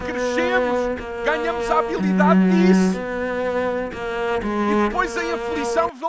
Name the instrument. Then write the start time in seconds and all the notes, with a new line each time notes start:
cello
0.00 B3
0.99 A#3
1.99 F#3
2.93 B3
3.92 A#3
4.43 G#3
4.91 A#3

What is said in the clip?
crescemos, ganhamos a habilidade disso. E depois em aflição